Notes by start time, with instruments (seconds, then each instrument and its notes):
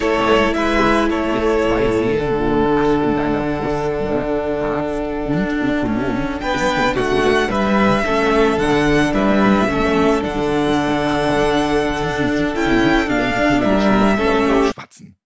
0.00 cello A3, viola E4, violin A4 C#5
0.53 cello G#3, violin B4 E5
1.09 cello A3, violin A4 C#5
1.64 cello A2
2.18 cello D3, viola D4, violin F#5
5.32 cello D4
5.86 cello C#4
6.39 cello B3, violin B4 G5
6.94 cello A3, violin F#4 F#5
7.48 cello G3, violin B4 E5
8.04 cello A3, viola C#4, violin A4
8.57 cello D3, viola D4, violin F#5
9.13 cello G3, violin B4 E5
9.67 cello A3, viola C#4, violin A4
10.21 cello D3, viola D4, violin F#5
12.02 cello D4
12.55 cello C#4, viola E4, violin G5
13.06 cello D4, viola D4, violin F5
13.61 cello G3, violin A#4 E5
14.16 cello A3, viola C#4, violin A4
14.47 violin G4